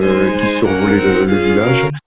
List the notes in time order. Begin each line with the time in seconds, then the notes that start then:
0.00 G#3 D#4 C5 G#5
0.63 A#3 C#4 A#4 F#5
0.96 C4 D#4
1.27 C#4 F4 G#4 F5
1.60 F#4 A#4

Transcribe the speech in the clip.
qui survolait le, village.